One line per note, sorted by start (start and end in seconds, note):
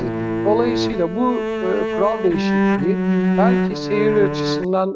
0.00 0.92 A2
0.92 2.31 A3
2.33 2.79 G3
2.79 3.70 F#3
3.70 4.62 D3